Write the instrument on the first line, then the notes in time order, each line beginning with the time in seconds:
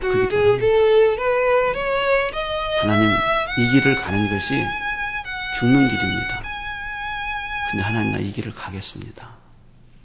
violin
0.02 F#4
0.30 G#4
0.60 A4
1.17 B4
1.73 C#5
2.32 D#5
2.90 E5
3.46 F#5
4.08 G#5
5.24 F#5
6.43 G#5